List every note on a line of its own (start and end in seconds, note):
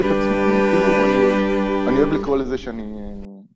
0.00 2.25 G3
0.00 2.23 D4
0.00 2.24 G4
0.00 2.22 B4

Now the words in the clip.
את עצמי, אני כאילו, אני, אני אוהב לקרוא לזה שאני אה,